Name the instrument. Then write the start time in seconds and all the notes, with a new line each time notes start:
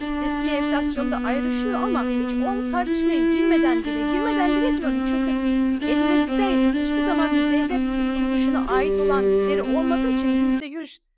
viola
0.00 D4
0.95 B3
2.86 E4
3.84 D4
4.81 C4
5.81 D4
6.27 C4
6.73 D4
7.68 C4
8.69 G3
9.64 C4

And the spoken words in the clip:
resmi enflasyonda ayrışıyor ama hiç o tartışmaya girmeden bile, girmeden bile diyorum çünkü elimizde hiçbir zaman bir devlet kuruluşuna ait olan veri olmadığı için yüzde yüz